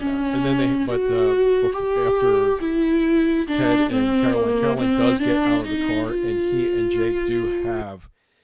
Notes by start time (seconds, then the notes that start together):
0.00 C#4
0.89 F#4
1.72 G4
2.60 E4
3.47 D4
3.90 C4
4.33 A#3
4.77 C4
5.19 D4
5.63 D#4
6.08 F4